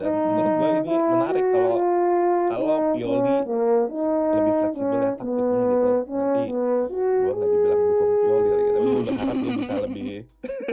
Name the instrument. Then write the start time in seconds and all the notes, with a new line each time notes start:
horn
0.02 D#4
0.86 E4
1.27 F#4
1.69 F4
2.58 D#4
3.04 C#4
3.45 A#3
3.88 D#4
4.73 C#4
5.21 B3
6.06 C#4
6.46 B3
6.89 F#4
7.32 G#4